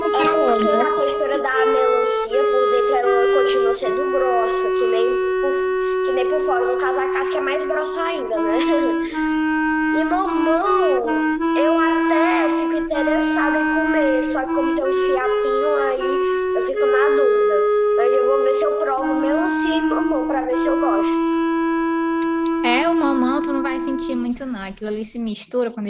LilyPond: \new Staff \with { instrumentName = "clarinet" } { \time 4/4 \tempo 4 = 79 gis'2 a'4 gis'4 | g'4 fis'2.~ | fis'2. e'4 | dis'4. e'8 fis'8 dis'8 e'4~ |
e'4 dis'2 e'8 fis'8 | gis'4 fis'4 gis'2~ | gis'4 dis'2 e'4~ | e'1 | }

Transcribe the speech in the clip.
porque né? a textura da melancia por dentro ela continua sendo grossa, que nem por, que nem por fora. No caso, a casca é mais grossa ainda, né? E mamão, eu até fico interessada em comer, só que como tem uns fiapinhos aí, eu fico na dúvida. Mas eu vou ver se eu provo melancia e mamão para ver se eu gosto. É, o mamão tu não vai sentir muito não, aquilo ali se mistura quando a